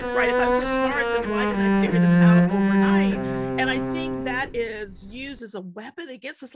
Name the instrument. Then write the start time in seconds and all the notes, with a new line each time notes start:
cello
0.00 B3
0.62 C4
0.91 A#3
1.24 G#3
1.55 G3
1.91 F3
2.48 G3
3.14 C3